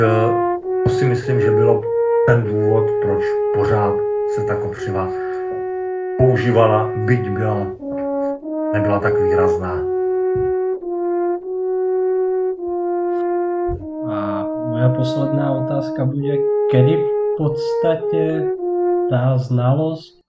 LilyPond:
\new Staff \with { instrumentName = "horn" } { \time 4/4 \tempo 4 = 100 f'4 fis'4 gis'4 ais'4 | gis'1 | fis'1~ | fis'4 cis'4 dis'4 gis'4 |
fis'2 f'4 fis'4~ | fis'4 f'2 dis'4~ | dis'2. gis'4~ | gis'4 ais'4 gis'8 fis'8 f'4 | }